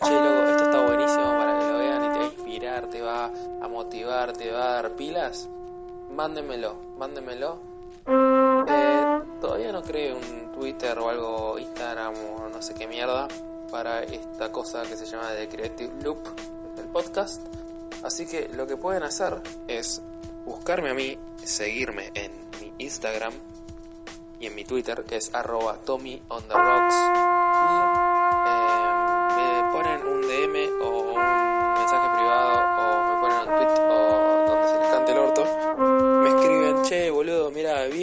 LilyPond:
\new Staff \with { instrumentName = "trombone" } { \time 4/4 \tempo 4 = 52 d'2 f'2~ | f'2. c'8 d'8 | e'1~ | e'1~ |
e'1~ | e'2. f'4~ | f'2 g'4 f'4~ | f'4 dis'2 c'4 | }